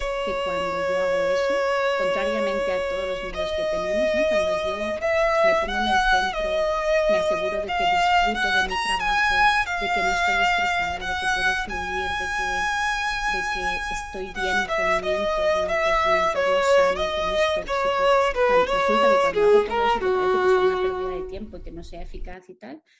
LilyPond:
\new Staff \with { instrumentName = "violin" } { \time 4/4 \tempo 4 = 90 cis''1~ | cis''4 dis''2~ dis''8 e''8~ | e''8 fis''4 dis''2 f''8~ | f''8 fis''8 ais''8 gis''4 f''4.~ |
f''8 fis''4 gis''2~ gis''8~ | gis''4. fis''8 e''8 dis''4 e''8~ | e''8 cis''4 dis''4 cis''4 b'8 | cis''4 gis'8 ais'8 fis'2 | }